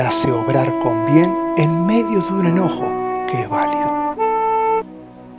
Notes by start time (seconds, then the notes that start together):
0.03 E4
2.76 F#4
3.46 D4
4.16 A4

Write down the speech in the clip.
hace obrar con bien en medio de un enojo que es válido.